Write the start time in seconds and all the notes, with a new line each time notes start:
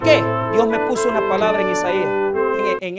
0.00 A2 C4 E4 A4
0.48 A3
0.69 D4 B4
0.93 E4 A4 C5
1.12 G3
1.39 F#3 D4 D5
1.87 G3 G4 B4
2.32 A3 C4 C5
2.59 F#4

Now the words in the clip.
qué? Dios me puso una palabra en Isaías, en,